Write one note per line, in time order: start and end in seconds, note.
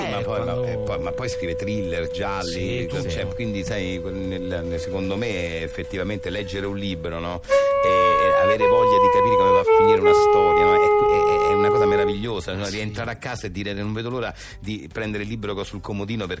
0.00 7.48 B4
7.48 8.56 C#5
8.58 9.63 B4
9.63 9.99 A4
10.00 12.14 G#4